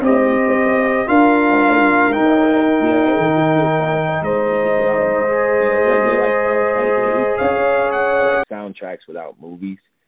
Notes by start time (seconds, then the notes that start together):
0.00 C4 G4 C5 D#5
1.06 D4 F4 A#4 F5
2.11 D#4 G5
3.17 D#3
4.21 G#3 C5 D#5
5.28 G#4
7.37 C#4 C#5 F5
7.91 F#5